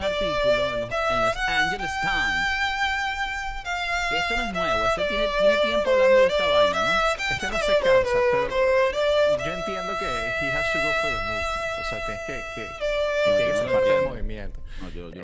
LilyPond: \new Staff \with { instrumentName = "violin" } { \time 4/4 \tempo 4 = 136 d''2 e''4 fis''4 | g''1~ | g''16 f''2 e''4 d''8.~ | d''4~ d''16 c''4 d''4 e''8.~ |
e''16 g''8 fis''16 e''16 d''8 c''8 b'4 c''8.~ | c''16 d''4 e''2~ e''8.~ | e''1~ | e''4 d''2 c''4 | }